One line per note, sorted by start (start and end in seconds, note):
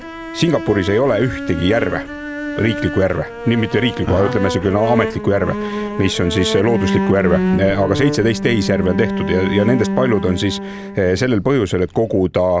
0.00 1.02 E4
1.06 2.06 C#4
2.06 3.07 D4
3.11 4.09 A#3
4.09 4.60 B3
4.64 5.12 A3
5.12 6.13 G#3
6.13 6.64 A3
6.64 7.14 G3
7.14 7.65 F#3
7.69 8.19 D3
8.19 11.24 G3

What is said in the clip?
Singapuris ei ole ühtegi järve riiklikku järve, nii mitte riiklikku, ütleme niisugune ametlikku järve, mis on siis looduslikku järve, aga seitseteist tehisjärve on tehtud ja, ja nendest paljud on siis eh, sellel põhjusel, et koguda